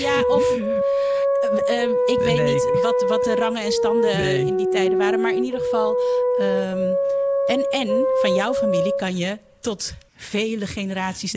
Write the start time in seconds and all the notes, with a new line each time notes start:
0.00 B4
0.59 C#5
1.78 B4
3.60 A#4
4.14 F#4
5.49 B4
6.69 C#5
7.86 C5
8.45 C#5